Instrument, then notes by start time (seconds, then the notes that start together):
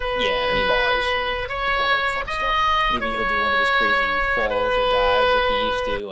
oboe
0.00 B4
1.49 C#5
2.27 D#5
3.00 C#5
4.49 B4